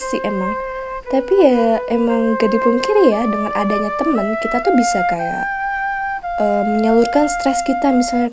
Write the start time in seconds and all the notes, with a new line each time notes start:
0.00 C5
1.04 B4
2.08 C5
3.11 D5
4.14 E5
4.63 F5
5.18 G5
6.22 F5